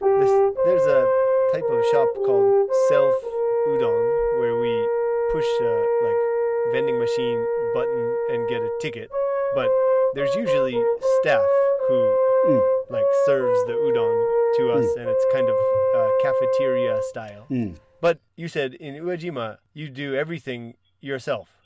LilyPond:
\new Staff \with { instrumentName = "horn" } { \time 4/4 \tempo 4 = 112 g'4 c''2 ais'4 | g'4 c''4 ais'2~ | ais'1~ | ais'1~ |
ais'4 cis''4 c''4 cis''8 c''8 | ais'8 c''8 cis''4 c''2 | cis''4 b'8 ais'2~ ais'8 | c''1 | }